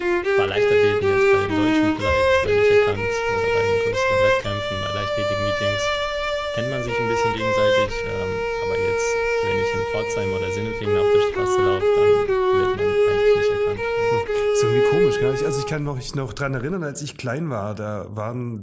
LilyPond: \new Staff \with { instrumentName = "violin" } { \time 4/4 \tempo 4 = 122 f'8 g'8 gis'4 g'4 dis'4 | c''4 gis'4 ais'2 | c''4 d''2.~ | d''2 ais'4 c''4 |
ais'1~ | ais'2 gis'4 fis'4 | gis'4 fis'4 gis'2 | ais'4 gis'2. | }